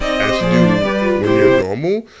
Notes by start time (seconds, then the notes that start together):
0.00 C4 D#4 D5 D#5
0.20 G4 C5
0.39 F3 G#4 D5
0.62 D4
0.81 G3 G4 B4
1.01 F4
1.23 C3 E4 G4 C5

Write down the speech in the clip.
as you do when you're normal.